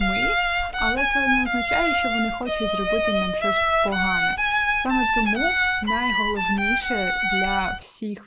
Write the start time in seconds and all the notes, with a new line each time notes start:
0.00 F5
0.72 F#5
0.96 G#5
1.45 F5
2.45 D#5
3.40 E5
3.91 F#5
4.37 G#5
4.89 A5
5.25 G#5
5.35 F#5
5.87 B5
6.35 A5
6.57 G5
6.81 F#5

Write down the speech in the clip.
ми, але це не означає, що вони хочуть зробити нам щось погане. Саме тому найголовніше для всіх